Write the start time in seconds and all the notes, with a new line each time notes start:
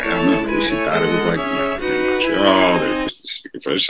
0.00 A3 E4 C#5 A5
0.43 G#3 B4 G#5
0.69 A3 C#5
0.89 G#3 A4 D#5 F#5
1.33 C#4 G#4 C#5 E5
1.77 D#4 F#4 B4 F#5
2.22 E4 G#5
2.44 C#5
2.65 C4 D#4 D#5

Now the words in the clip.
I don't know. Maybe she thought it was like, no, in Montreal, they're just speaking French.